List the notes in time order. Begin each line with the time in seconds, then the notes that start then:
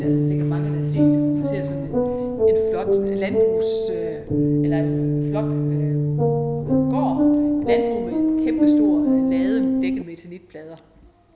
0.00 D3
0.95 D4
1.40 C#4
1.93 B3
2.38 A3
2.85 G3
3.32 A3
4.29 D3
6.18 A#3
6.69 C4
7.16 D4
7.65 A#3
8.10 D#4
8.57 D4
9.04 C4